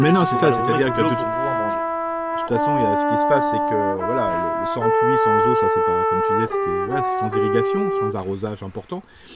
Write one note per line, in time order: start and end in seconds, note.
0.00 0.83 F#4
0.84 2.51 E4
2.52 3.97 D4
4.00 4.80 E4
4.80 6.47 A4
6.49 6.90 G4
6.90 7.31 F#4
7.31 8.15 G4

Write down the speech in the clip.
Mais non, c'est ça, c'est-à-dire que tout... pour pouvoir manger. De toute façon, il y a ce qui se passe, c'est que voilà, le, le sans pluie, sans eau, ça c'est pas comme tu disais, c'était ouais, c'est sans irrigation, sans arrosage important.